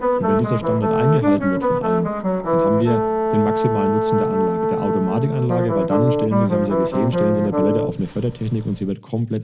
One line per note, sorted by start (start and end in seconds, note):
0.00 0.20 B3
0.22 0.42 A3
0.43 0.62 G#3
0.62 0.81 E3
0.81 1.21 A3
1.21 1.39 D4
1.39 1.59 C#4
1.61 1.81 B3
1.81 2.02 A3
2.03 2.22 G#3
2.22 2.43 F#3
2.43 2.84 E3
2.84 5.48 A3
5.48 5.67 F3
5.67 5.87 E3
5.87 6.28 D3
6.30 6.48 G3
6.48 6.68 F3
6.68 6.88 E3
6.90 7.11 C3
7.11 7.50 F3
7.50 7.91 D3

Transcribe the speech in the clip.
Und wenn dieser Standard eingehalten wird von allen, dann haben wir den maximalen Nutzen der Anlage, der Automatikanlage, weil dann stellen Sie, Sie haben es ja gesehen, stellen Sie eine Palette auf eine Fördertechnik und sie wird komplett